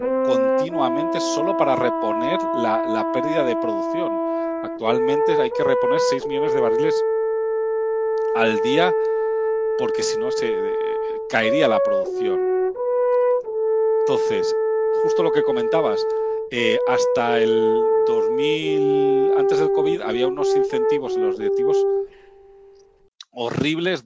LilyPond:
\new Staff \with { instrumentName = "horn" } { \time 4/4 \tempo 4 = 87 c'4 e'2.~ | e'2. a'4 | b'4 a'2.~ | a'1~ |
a'8 cis''4 fis'4 b'4 a'8~ | a'1 | b'4 a'2 g'4~ | g'4 fis'8 g'8 a'8 fis'8 g'4 | }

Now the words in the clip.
continuamente solo para reponer la, la pérdida de producción. Actualmente hay que reponer 6 millones de barriles al día porque si no se eh, caería la producción. Entonces, justo lo que comentabas, eh, hasta el 2000, antes del COVID, había unos incentivos en los directivos horribles